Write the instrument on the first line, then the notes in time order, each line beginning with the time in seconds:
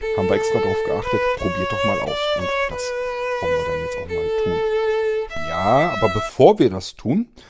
violin
0.01 A4
1.03 B4
1.38 C#5
2.06 D5
2.39 C#5
2.69 B4
4.08 A4
5.30 E5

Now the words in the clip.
Haben wir extra darauf geachtet, probiert doch mal aus. Und das wollen wir dann jetzt auch mal tun. Ja, aber bevor wir das tun,